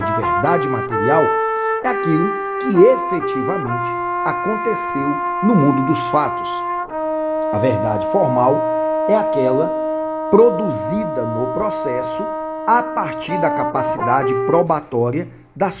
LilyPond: \new Staff \with { instrumentName = "trombone" } { \time 4/4 \tempo 4 = 131 e'8 f'8 g'4 a'2 | g'2 f'4 g'4 | f'1~ | f'2. dis'4~ |
dis'1~ | dis'1~ | dis'1~ | dis'4 d'4 dis'8 f'8 g'4 | }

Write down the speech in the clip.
de verdade material, é aquilo que efetivamente aconteceu no mundo dos fatos. A verdade formal é aquela produzida no processo a partir da capacidade probatória das